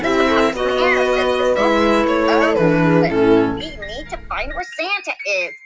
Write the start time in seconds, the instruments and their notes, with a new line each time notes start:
0.00 cello C4, clarinet E4, horn G4, violin E5
0.28 horn A4
0.52 cello B3, clarinet F#4, horn B4, violin D#5
1.55 cello G#3, clarinet E4, violin E5
2.04 cello A3, violin C#5
2.29 horn A4
2.54 cello E3, clarinet D4, violin B4
2.83 horn G#4
3.07 cello A2, clarinet C#4, horn E4, violin A4